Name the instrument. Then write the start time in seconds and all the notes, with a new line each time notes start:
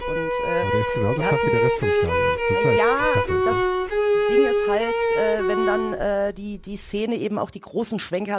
violin
0.00 B4
1.18 A#4
1.81 G#4
2.08 B4
2.36 A#4
2.98 B4
3.27 F#4
3.89 G#4
4.79 A#4
5.38 F#4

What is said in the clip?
Und, äh, Aber der ist genauso flach hatten- wie der Rest vom Stadion. Das ist halt ja, die Sache. ne? das Ding ist halt, äh, wenn dann äh, die, die Szene eben auch die großen Schwenker